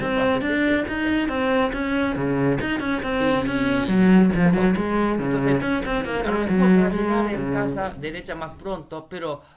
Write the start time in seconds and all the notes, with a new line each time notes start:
0.00 C4
0.41 D4
0.88 D#4
1.28 C4
1.72 C#4
2.15 C#3
2.61 D#4
2.80 C#4
3.02 C4
3.46 C#4
3.87 F#3
4.35 F3
4.53 F#3
4.76 G#3
5.18 C#3
5.61 C#4
5.85 C4
6.05 A#3
6.24 G#3
6.48 F#3
6.91 G#3
7.35 C#3